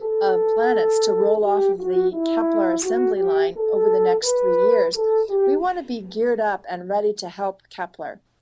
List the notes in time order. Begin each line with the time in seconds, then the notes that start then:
0.00 A4
1.42 G4
1.78 F#4
2.11 E4
2.82 F#4
3.16 G4
3.56 A4
4.22 B4
4.95 A4
5.28 G4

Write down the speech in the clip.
of planets to roll off of the Kepler assembly line over the next three years, we want to be geared up and ready to help Kepler